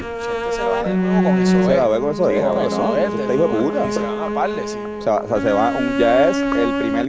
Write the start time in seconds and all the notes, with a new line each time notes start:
0.00 A#3
0.85 F#3
1.72 G#3
5.35 C#4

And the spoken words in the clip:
Chente se va de nuevo con eso. se va con eso, Sí, eh, con eso eso es, está hijo de tu- puta. Y se van a par de sitios. O sea, o sea, se va un, ya es el primer